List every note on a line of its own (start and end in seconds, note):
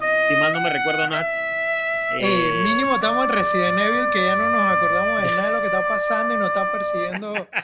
0.00 0.54 D#5
0.54 1.09 F#5
1.12 2.22 E5
2.22 3.02 C#5
3.02 7.14 D5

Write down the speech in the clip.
si mal no me recuerdo, Nats. Eh, mínimo estamos en Resident Evil que ya no nos acordamos de nada de lo que está pasando y nos está persiguiendo